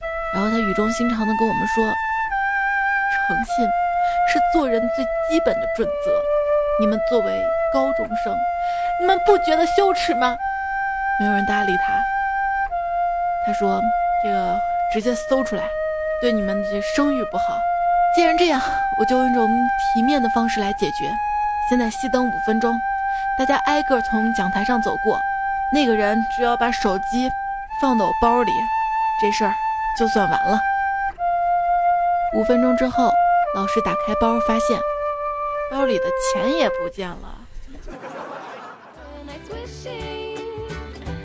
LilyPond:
\new Staff \with { instrumentName = "flute" } { \time 4/4 \tempo 4 = 52 e''4 a''4 g''4 f''4 | e''4 d''4 e''4 f''4~ | f''4 g''2 f''4~ | f''4 dis''2 f''4 |
g''2 gis''4 g''4~ | g''1 | a''2 g''4 f''4 | e''8 f''8 d''2 c''4 | }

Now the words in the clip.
然后他语重心长的跟我们说：“诚信是做人最基本的准则，你们作为高中生，你们不觉得羞耻吗？”没有人搭理他。他说：“这个直接搜出来，对你们的这声誉不好。既然这样，我就用一种体面的方式来解决。现在熄灯五分钟，大家挨个从讲台上走过，那个人只要把手机放到我包里，这事儿就算完了。五分钟之后，老师打开包，发现包里的钱也不见了。